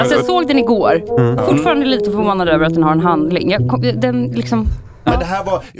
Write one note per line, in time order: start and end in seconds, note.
0.00 0.53 B3
0.53 0.80 A#3
0.82 1.08 G#3
1.08 1.35 A#3
1.36 1.62 B3
1.62 1.88 A#3
1.88 2.15 G#3
2.18 2.45 F#3
2.46 2.98 E3
2.98 3.53 F#3
3.57 4.66 B2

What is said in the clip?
Alltså, jag såg den igår. Mm. Fortfarande lite förvånad över att den har en handling. Jag, den liksom... Men det här var,